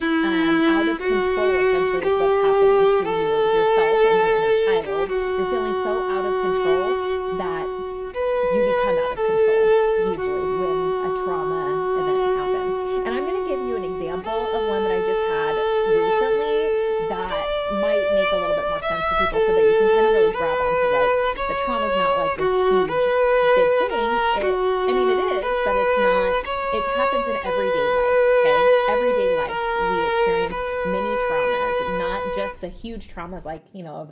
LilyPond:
\new Staff \with { instrumentName = "violin" } { \time 4/4 \tempo 4 = 59 e'4 fis'4 g'4 a'4~ | a'8. g'16 fis'2. | b'4 a'4 fis'2~ | fis'2 a'2~ |
a'4 d''4. e''8 a'4 | b'4 cis''4 fis'8 b'4 ais'8 | fis'4 b'4 cis''4 b'4~ | b'4 ais'4 b'2 | }